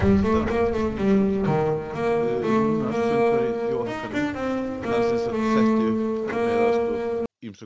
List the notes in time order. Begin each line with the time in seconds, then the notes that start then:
0.00 G3
0.23 A3
0.49 A#3
0.73 A3
0.97 G3
1.45 D#3
1.94 A#3
2.42 A3
2.90 A#3
3.86 D#4
4.12 D4
4.34 C4
4.84 A#3
5.32 A3
6.31 A#3